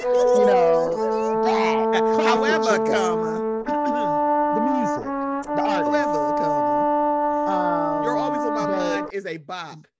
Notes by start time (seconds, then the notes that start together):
0.00 B3
0.92 A3
3.64 D4
5.02 C#4
5.45 D4